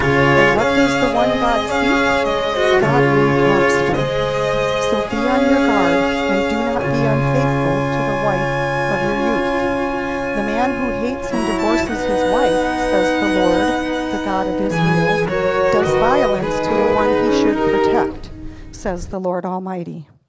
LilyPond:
<<
  \new Staff \with { instrumentName = "violin" } { \time 4/4 \tempo 4 = 106 cis''4 f''4 dis''4 f''4 | dis''4 cis''2 dis''4~ | dis''4 f''2. | gis''1~ |
gis''1 | ais''8 a''8 fis''2.~ | fis''2 gis''4 cis''4 | dis''4 b'2 ais'4 | }
  \new Staff \with { instrumentName = "horn" } { \time 4/4 gis'4 cis''4 dis''4 cis''4~ | cis''8 c''8 gis'2 c''4~ | c''4 cis''2.~ | cis''1~ |
cis''1~ | cis''4 b'2.~ | b'2. ais'4 | b'4 dis'4 gis'4 g'4 | }
  \new Staff \with { instrumentName = "cello" } { \time 4/4 f'4 gis'2.~ | gis'8 fis'8 f'2 gis'4~ | gis'1 | f'1~ |
f'1 | e'4 dis'2.~ | dis'2 gis'4 fis'4~ | fis'4 gis'4 dis'2 | }
  \new Staff \with { instrumentName = "double bass" } { \time 4/4 cis4 cis'4 c'4 cis'4 | gis4 cis2 gis4~ | gis4 cis'2. | cis1 |
cis'1 | fis4 b2.~ | b2 e4 fis4 | dis4 gis8 ais8 b8 cis'8 dis'4 | }
>>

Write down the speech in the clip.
And what does the one God seek? Godly offspring. So be on your guard and do not be unfaithful to the wife of your youth. The man who hates and divorces his wife, says the Lord, the God of Israel, does violence to the one he should protect, says the Lord Almighty.